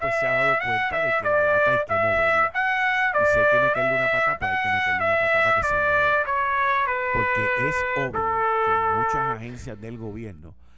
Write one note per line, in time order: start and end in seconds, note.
0.00 0.60 E5
0.60 0.91 F#5
0.91 1.23 E5
1.23 1.86 D5
1.89 2.51 E5
2.53 3.13 F#5
3.13 3.74 D5
3.74 4.37 E5
4.41 5.00 F#5
5.00 5.62 E5
5.62 6.25 D5
6.26 6.86 C#5
6.86 8.11 B4
8.14 9.39 A4